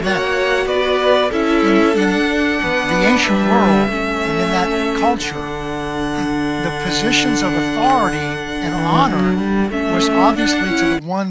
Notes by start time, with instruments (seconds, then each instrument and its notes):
0.00 cello A#3, viola F#4, violin C#5 F#5
0.66 cello B3, violin B4 D5
1.30 cello C#4, viola E4, violin A4 E5
1.95 viola D4, cello D4, violin F#5
2.62 cello B3, violin B4
3.22 cello G3, violin E5
3.88 cello A3, viola C#4, violin A4
5.17 cello D3, viola D4, violin F#5
8.75 cello E3
9.07 cello F#3
9.38 cello G3
9.69 cello A3, viola C#4, violin E5
10.35 cello D4, viola D4, violin F#5
10.65 cello C#4, viola E4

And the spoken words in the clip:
meant. In, in the ancient world and in that culture, the positions of authority and honor was obviously to the one